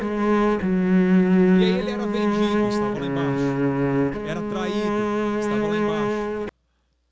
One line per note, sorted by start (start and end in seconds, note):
0.00 0.59 G#3
0.61 1.79 F#3
1.79 2.96 G#3
2.96 4.12 C#3
4.12 6.48 G#3